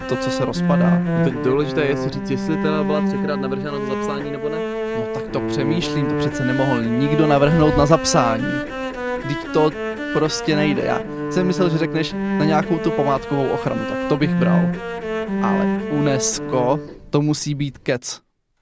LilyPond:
\new Staff \with { instrumentName = "cello" } { \time 4/4 \tempo 4 = 114 c'4 f4 e8 d8 c4 | g2. gis4 | a2 a,4 d4 | d'4 a4 b4 c'4 |
d'8 c'8 b8 e'8 cis'8 a8 d'8 ais8 | g8 a8 d2 g4 | a4 ais4 c'4 f4 | ais8 a8 g4 a4 d4 | }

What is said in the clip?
to, co se rozpadá. No teď důležité je si říct, jestli teda byla třikrát navržena to zapsání nebo ne? No tak to přemýšlím, to přece nemohl nikdo navrhnout na zapsání. Teď to prostě nejde. Já jsem myslel, že řekneš na nějakou tu památkovou ochranu, tak to bych bral. Ale UNESCO, to musí být kec.